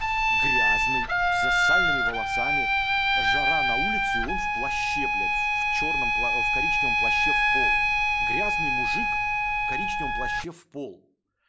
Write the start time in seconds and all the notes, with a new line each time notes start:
0.00 A5
1.08 F5
2.12 G5
4.28 G#5